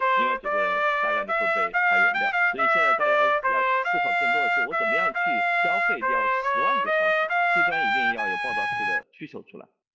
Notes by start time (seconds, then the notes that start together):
0.00 C5
0.44 D5
1.27 E5
1.73 F5
2.14 G5
2.33 F5
2.57 E5
2.99 D5
3.43 C5
3.84 F5
4.71 E5
5.14 F5
6.01 C5
6.42 C#5
6.85 D#5
7.29 F5
7.71 G5
8.16 G#5